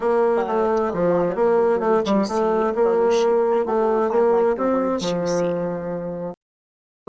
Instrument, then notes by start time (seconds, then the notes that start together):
bassoon
0.00 A#3
0.46 A3
0.93 F3
1.35 A#3
1.79 A3
2.05 G3
2.28 A3
2.74 A#3
3.65 A3
4.10 A#3
4.56 C4
5.00 F3